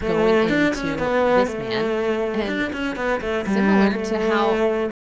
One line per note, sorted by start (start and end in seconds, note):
0.01 0.49 A3
0.49 0.73 D4
0.74 0.98 C#4
0.98 1.47 B3
1.47 2.45 A3
2.46 2.71 D4
2.73 2.96 C#4
2.96 3.20 B3
3.20 3.45 A3
3.46 3.91 G3
3.91 4.90 A3